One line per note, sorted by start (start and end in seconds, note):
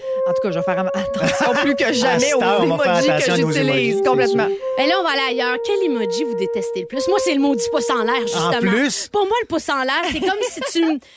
0.00 0.46 C5
0.46 1.84 C#5
1.85 2.29 B4
2.29 2.75 A#4
2.76 3.22 C5
3.25 3.58 A#4
3.58 3.69 G#4
3.69 4.59 G4
4.59 5.05 C5
5.09 6.91 A#4
6.91 7.38 C5
7.38 8.77 A#4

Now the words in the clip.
En tout cas, je vais faire attention plus que jamais aux emojis que j'utilise complètement. Ben là, on va aller ailleurs. Quel emoji vous détestez le plus? Moi, c'est le maudit pouce en l'air, justement. plus? Pour moi, le pouce en l'air, c'est comme si tu, m-